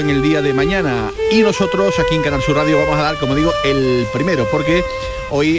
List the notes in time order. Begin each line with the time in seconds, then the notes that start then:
0.00 G4
1.16 A4
1.53 B4
2.28 C5
3.04 D5
3.81 C5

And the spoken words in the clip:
en el día de mañana y nosotros aquí en Canal Sur Radio vamos a dar, como digo, el primero, porque hoy